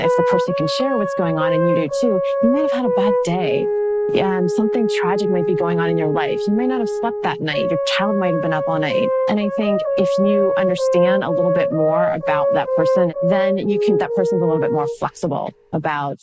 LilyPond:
\new Staff \with { instrumentName = "horn" } { \time 4/4 \tempo 4 = 128 b'4 cis''2 c''4 | cis''2 b'4 gis'4~ | gis'1~ | gis'1 |
cis''2. c''4 | cis''8 dis''8 cis''2 c''4 | cis''4 dis''4 cis''4 c''4 | cis''4 gis'4 ais'2 | }